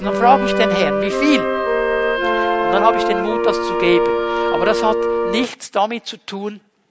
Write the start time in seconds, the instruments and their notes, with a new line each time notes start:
0.00 bassoon G3, clarinet G4, oboe B4, flute D5
1.07 bassoon C4, oboe C5, flute D#5
1.64 bassoon A#3
2.16 bassoon A3, clarinet F4, flute F5
3.24 bassoon A#3, oboe A#4, flute D5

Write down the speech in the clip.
Und dann frage ich den Herrn, wie viel? Und dann habe ich den Mut, das zu geben. Aber das hat nichts damit zu tun,